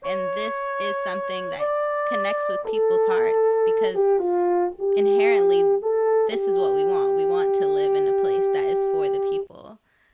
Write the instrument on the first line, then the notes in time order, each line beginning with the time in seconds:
horn
0.02 C#5
1.59 D5
2.65 A4
3.94 G4
4.19 F4
4.78 G4
5.82 A4
6.31 G4